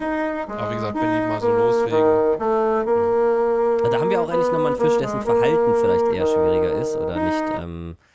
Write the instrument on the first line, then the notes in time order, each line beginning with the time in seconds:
bassoon
0.00 D#4
0.48 G#3
0.94 D#4
1.40 A#3
1.89 D#3
2.38 A3
2.85 A#3
4.29 B3
4.78 A#3
5.01 G#3
5.24 A#3
6.17 D#3
7.14 D#4